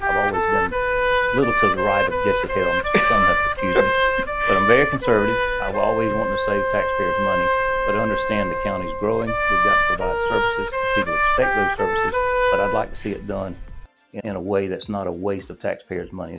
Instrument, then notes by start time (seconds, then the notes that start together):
oboe
0.00 G4
0.32 A4
0.71 B4
1.42 D5
1.76 C5
2.10 B4
2.48 C5
2.83 D5
3.56 C5
4.26 D5
5.01 B4
5.72 C5
9.26 D5
9.99 A#4
10.71 C5
11.05 D5
11.40 G4
11.77 A4
12.12 B4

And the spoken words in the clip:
I've always been little to the right of Jesse Helms. Some have accused me, but I'm very conservative. I've always wanted to save taxpayers money, but I understand the county's growing. We've got to provide services. People expect those services, but I'd like to see it done in a way that's not a waste of taxpayers' money.